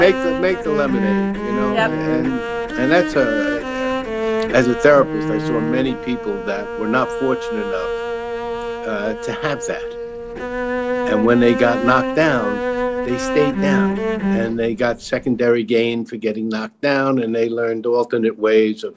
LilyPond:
\new Staff \with { instrumentName = "cello" } { \time 4/4 \tempo 4 = 133 c'4 ais8 gis8 g4 gis4 | dis4 ais4 dis'4 d'4 | c'4 a4 ais4 dis4~ | dis4 ais2.~ |
ais1~ | ais2. b4~ | b4 c'2 b4~ | b4 c'4 g4 a8 g8 | }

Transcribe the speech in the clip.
make the make the lemonade, you know, Yep. and and that's a as a therapist, I saw many people that were not fortunate enough uh, to have that, and when they got knocked down, they stayed down, and they got secondary gain for getting knocked down, and they learned alternate ways of